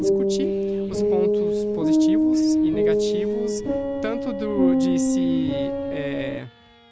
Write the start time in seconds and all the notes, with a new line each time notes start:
0.00 G3
0.92 G#3
1.80 D#4
2.72 G#3
3.65 C#4
4.56 C4
5.48 C#4